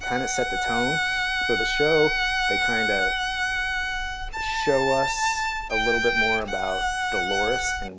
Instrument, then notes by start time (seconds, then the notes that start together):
violin
0.00 F#5
4.32 A5
5.69 G5
6.47 F#5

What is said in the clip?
kind of set the tone for the show. They kind of show us a little bit more about Dolores and